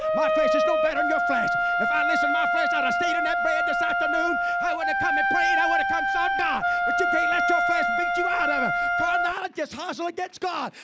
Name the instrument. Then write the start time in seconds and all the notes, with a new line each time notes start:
clarinet
0.00 D#5
0.93 F5
4.78 G5
6.60 F5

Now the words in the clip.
My flesh is no better than your flesh. If I listened to my flesh, I'd have stayed in that bed this afternoon. I would have come and prayed. I would have come sought God. But you can't let your flesh beat you out of it. Carnality hustle against God.